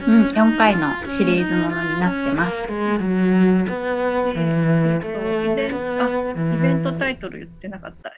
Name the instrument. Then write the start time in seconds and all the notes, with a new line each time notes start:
cello
0.00 C#4
0.34 D#4
0.71 F4
1.05 C#4
1.37 D#4
1.70 F4
2.03 C#4
2.38 A#3
2.68 G#3
2.99 F#3
3.68 B3
4.35 E3
5.02 A3
5.71 B3
6.35 E3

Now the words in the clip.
うん。4回のシリーズものになってます。うんで、えっ、と、イベント、あイベントタイトル言ってなかった。